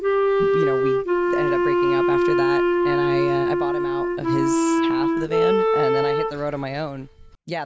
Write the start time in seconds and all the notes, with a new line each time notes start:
0.00 G4
1.04 F4
4.21 E4
5.28 A4